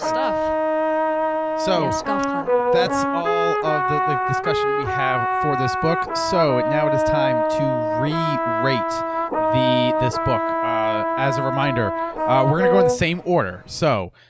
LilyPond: \new Staff \with { instrumentName = "trombone" } { \time 4/4 \tempo 4 = 148 dis'1~ | dis'4 cis'4 b4 cis'4 | gis'4 fis'2 gis'4 | fis'2. e'4 |
dis'1 | e'2. dis'4~ | dis'4 e'2.~ | e'2 dis'4 b4 | }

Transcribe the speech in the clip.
stuff. So yes, golf clap. that's all of the, the discussion we have for this book. So now it is time to re-rate the this book. Uh, as a reminder, uh, we're gonna go in the same order. So